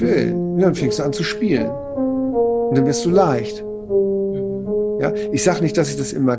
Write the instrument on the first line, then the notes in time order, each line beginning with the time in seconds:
tuba
0.00 F3
0.79 G#3
1.56 C#4
1.95 C4
2.32 A#3
3.12 G#3
3.88 G3
4.65 G#3